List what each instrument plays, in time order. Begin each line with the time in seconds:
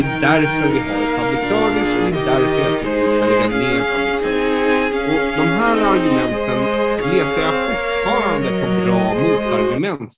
0.00 cello D#3, viola D#4, violin A#4 G5
0.73 cello A#3, violin F5
1.41 cello A#2, viola D4
1.77 violin G#4
2.11 cello D#3, viola D#4, violin G4 D#5
2.81 cello G#3, violin G#4 C5
3.49 viola C#4, cello C#4, violin F5
4.20 cello C4, viola D#4, violin G#5
4.91 viola C#4, cello C#4, violin F5
5.60 cello C4, viola D#4, violin D#5
6.28 cello G#3, viola G#4, violin C5
6.99 cello C#4, violin C#5 F5
7.34 cello C4
7.72 cello A#3, viola A#4
8.07 cello G#3
8.41 cello F#3, violin D#5
9.08 cello G#3, viola G#4, violin C5
9.45 viola F#4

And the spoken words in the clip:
är därför vi har ett public service och det är därför jag tycker vi ska lägga ner public service. Och de här argumenten letar jag fortfarande på bra motargument